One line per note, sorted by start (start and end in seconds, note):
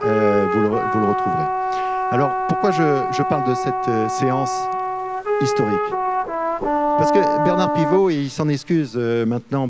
0.00 0.70 G#4
0.72 5.25 F#4
5.25 5.90 G#4
5.90 6.25 F#4
6.26 6.61 E4
6.63 8.03 D4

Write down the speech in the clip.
euh, vous, le, retrouverez. Alors pourquoi je, parle de cette séance historique? Parce que Bernard Pivot, il s'en excuse maintenant